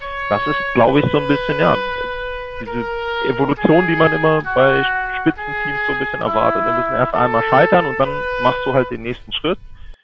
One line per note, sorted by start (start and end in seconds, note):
0.00 0.86 C#5
0.86 2.65 B4
2.66 3.55 A#4
3.57 4.44 G#4
4.44 5.33 F#4
5.36 6.24 G#4
6.24 7.13 E4
7.13 8.03 A4
8.04 8.93 B4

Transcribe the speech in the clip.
das ist, glaube ich, so ein bisschen, ja, diese Evolution, die man immer bei Spitzenteams so ein bisschen erwartet. Wir ne? müssen erst einmal scheitern und dann machst du halt den nächsten Schritt.